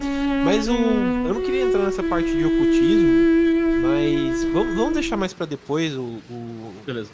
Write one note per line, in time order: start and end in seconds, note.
0.00 0.66 C#4
0.66 1.32 B3
1.34 2.00 F#4
2.00 5.26 E4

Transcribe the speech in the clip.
Mas o. Eu não queria entrar nessa parte de ocultismo, mas vamos, vamos deixar mais pra depois o, o, Beleza.